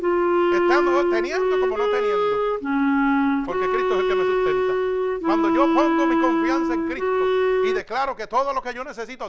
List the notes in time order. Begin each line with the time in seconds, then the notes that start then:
0.00 F4
1.29 F#4
1.72 G#4
2.60 C#4
3.49 F#4
5.21 E4
6.96 F#4